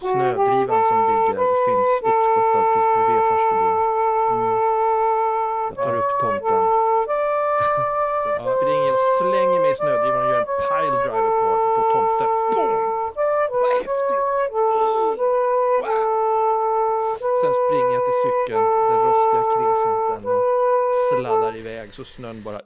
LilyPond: \new Staff \with { instrumentName = "saxophone" } { \time 4/4 \tempo 4 = 89 fis'8 g'8 a'4 b'4 a'4~ | a'1~ | a'8 cis''4 a'4 d''4.~ | d''8 c''2 d''4 cis''8~ |
cis''8 a'2. d''8 | b'8 cis''4 a'4 b'4 a'8~ | a'4. b'2 a'8~ | a'2 b'4. a'8 | }